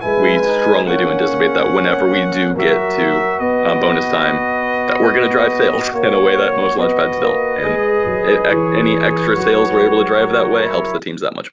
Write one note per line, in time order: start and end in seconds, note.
0.00 0.86 G#3
0.00 0.43 E4
0.00 0.85 B4
0.00 0.85 G#5
0.46 0.85 D#4
0.85 2.55 A#3
0.85 2.54 C#4
0.85 2.54 C#5
0.85 2.55 F#5
2.54 3.39 F#3
2.54 7.62 F#4
2.54 3.37 A#4
2.54 3.39 E5
3.37 5.92 B3
3.37 5.91 B4
3.37 5.93 D#5
5.92 6.77 A#3
5.92 6.78 C#5
6.77 7.19 B3
6.77 10.16 B4
6.77 8.48 D#5
7.20 7.62 A#3
7.62 8.05 G#3
7.62 9.31 G#4
8.05 8.48 F#3
8.48 9.33 E3
8.48 11.00 C#5
9.32 11.00 F#3
9.32 10.59 F#4
10.16 11.00 A#4
10.60 11.00 E4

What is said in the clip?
We strongly do anticipate that whenever we do get to um, bonus time, that we're going to drive sales in a way that most launchpads don't. And it, any extra sales we're able to drive that way helps the teams that much